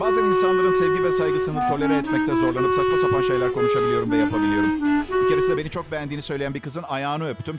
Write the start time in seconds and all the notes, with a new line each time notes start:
0.00 F#4
1.51 B3
1.77 C#4
2.03 D#4
2.27 E4
2.53 F#4
3.53 G#4
4.06 D4
4.29 D#4
4.77 D4
5.08 F#4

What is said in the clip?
Bazen insanların sevgi ve saygısını tolere etmekte zorlanıp saçma sapan şeyler konuşabiliyorum ve yapabiliyorum. Bir keresinde beni çok beğendiğini söyleyen bir kızın ayağını öptüm.